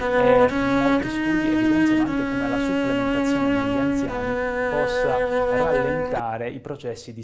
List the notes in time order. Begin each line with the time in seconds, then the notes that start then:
0.00 B3
0.49 C#4
1.03 D#4
2.06 C#4
4.08 B3